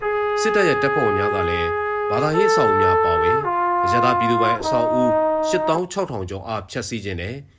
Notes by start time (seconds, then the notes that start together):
0.01 G#4
2.32 A4
3.44 F4
4.63 D#4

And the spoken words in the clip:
စစ်တပ်ရဲ့တပ်ဖွဲ့ဝင်များကလည်းဘာသာရေးအဆောက်အဦများပါဝင်ရသပြည်သူပိုင်အဆောက်အဦ 8600ကျော်အားဖျက်ဆီးခြင်းနဲ့